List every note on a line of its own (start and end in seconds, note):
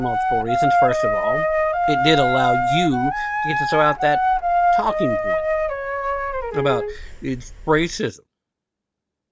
0.00 0.43 F#5
0.46 0.88 F5
0.88 1.72 D#5
1.72 2.89 F5
2.90 3.10 F#5
3.10 3.95 G#5
3.97 4.39 F#5
4.40 4.83 F5
4.84 5.69 D#5
5.69 6.32 C#5
6.32 6.41 C5
6.41 6.51 A#4
6.51 6.93 G#4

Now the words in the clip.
multiple reasons. First of all, it did allow you to get to throw out that talking point about it's racism.